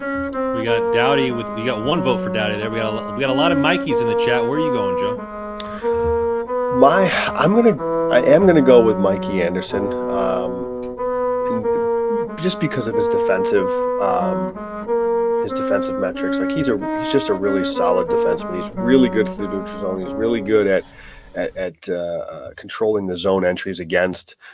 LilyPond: \new Staff \with { instrumentName = "bassoon" } { \time 4/4 \tempo 4 = 93 cis'8 c'8 ais4 gis4 fis4 | gis4 cis'4 ais4 b4 | gis4 ais4 b4 gis4 | e4 fis2 b,4~ |
b,4 b4 ais4 gis4 | ais4 b4 fis8 gis8 ais4 | c'4 cis'4 dis'4 cis'8 b8 | ais8 gis8 fis4 gis4 cis4 | }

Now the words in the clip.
We got Doughty with we got one vote for Doughty there. We got a, we got a lot of Mikeys in the chat. Where are you going, Joe? My I'm gonna I am gonna go with Mikey Anderson. Um, and just because of his defensive um, his defensive metrics, like he's a he's just a really solid defenseman. He's really good for the neutral zone. He's really good at at, at uh, uh, controlling the zone entries against